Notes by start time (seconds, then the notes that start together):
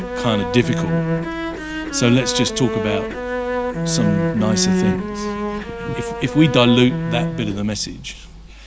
0.00 B3
0.62 E3
1.23 E4
1.57 D#4
1.88 C#4
2.18 B3
2.47 A3
3.13 B3
3.74 E3
4.38 F#3
4.99 G#3
5.62 A#3
6.26 B3
6.87 E3